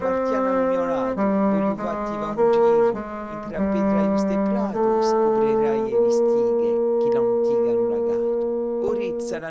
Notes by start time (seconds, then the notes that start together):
0.00 C4
1.16 G3
1.76 G#3
2.36 A#3
2.93 G#3
3.57 G3
4.73 A3
5.89 A#3